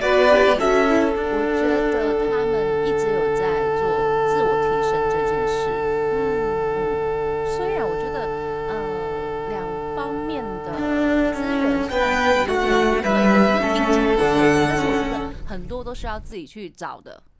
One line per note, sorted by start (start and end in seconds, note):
0.00 0.58 B3
0.00 0.28 F#4
0.00 0.57 B4
0.00 0.57 D5
0.28 0.57 G4
0.58 1.15 C#4
0.58 0.87 F#4
0.58 11.90 A4
0.58 1.15 E5
0.88 1.14 E4
1.14 13.60 D4
1.14 2.27 D4
1.14 11.89 F#5
2.27 10.76 D3
10.77 11.33 D4
11.33 11.90 C#4
11.89 12.46 B3
11.89 12.47 B4
11.89 12.46 G5
12.47 13.03 A3
12.47 13.02 F#4
12.47 13.03 F#5
13.02 13.59 G3
13.02 13.59 B4
13.02 14.16 E5
13.60 14.18 A3
13.60 14.16 C#4
13.60 15.31 A4
14.16 15.31 D3
14.16 14.75 D4
14.16 15.29 F#5
14.76 15.33 C#4